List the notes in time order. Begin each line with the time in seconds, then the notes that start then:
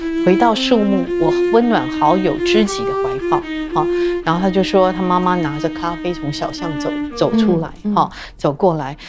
0.00 E4
0.52 C4
1.06 F4
1.61 D#4
2.38 F4
2.66 G4
3.20 F4
3.42 D#4
3.70 F4
4.23 D#4
6.58 D4
7.10 A#3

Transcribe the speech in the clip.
回到树木，我温暖好友知己的怀抱。哈，然后他就说，他妈妈拿着咖啡从小巷走走出来，哈，走过来。